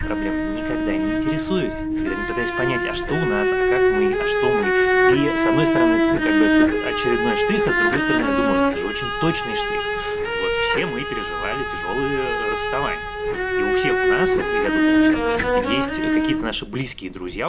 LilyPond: \new Staff \with { instrumentName = "cello" } { \time 4/4 \tempo 4 = 117 dis'1 | f'2 fis'2 | gis'4 fis'4 e'2 | dis'4 gis'2 f'8 dis'8 |
cis'4 gis'2. | ais'4 gis'2.~ | gis'2 fis'2 | gis'8 dis'4 ais8 b8 cis'8 dis'4 | }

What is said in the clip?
проблемы, никогда не интересуюсь, никогда не пытаясь понять, а что у нас, а как мы, а что мы. И с одной стороны, ну, как бы это очередной штрих, а с другой стороны, я думаю, это же очень точный штрих. Вот все мы переживали тяжелые расставания. И у всех у нас, я думаю, у всех, есть какие-то наши близкие друзья,